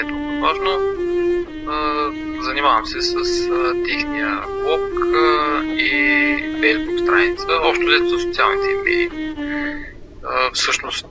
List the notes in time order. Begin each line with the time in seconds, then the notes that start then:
0.00 D4
0.49 G4
0.96 F4
1.47 D#4
2.94 F4
3.90 D4
4.43 G4
4.91 F4
5.39 D#4
5.90 D4
6.40 D#4
6.86 F4
7.36 G4
7.61 F4
8.36 G4
8.85 F4
9.11 D#4
9.35 D4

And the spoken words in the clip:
е толкова важно. Занимавам се с техния блог и фейсбук страница, общо взето за социалните им медии. Всъщност